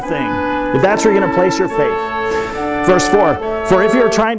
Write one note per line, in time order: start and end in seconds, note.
0.00 0.85 B3
0.00 0.84 D4
0.00 0.86 B4
0.00 0.86 G#5
0.84 1.69 C#4
0.84 1.69 E4
0.84 1.68 A4
0.84 2.54 A5
1.68 2.54 A3
1.68 3.80 A4
1.68 2.53 C#5
2.53 3.38 D4
2.53 3.37 D5
2.53 3.39 F#5
3.38 4.23 A3
3.38 4.23 C#5
3.38 4.23 E5
3.80 4.23 G4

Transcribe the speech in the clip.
thing. If that's where you're going to place your faith. Verse 4 For if you're trying